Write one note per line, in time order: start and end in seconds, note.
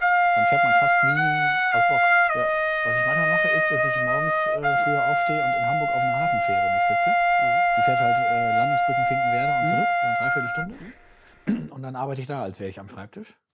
0.00 1.15 F5
1.15 1.73 F#5
1.73 2.29 F5
2.29 4.59 D#5
4.63 10.68 F5